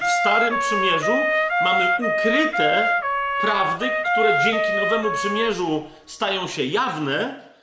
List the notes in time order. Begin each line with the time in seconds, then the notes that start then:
0.00 F5
0.50 C#5
1.01 D#5
1.49 F5
2.01 D#5
2.52 F5
3.01 C#5
3.80 D#5
4.04 F5
4.51 D#5
5.02 C#5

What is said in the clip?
W Starym Przymierzu mamy ukryte prawdy, które dzięki Nowemu Przymierzu stają się jawne.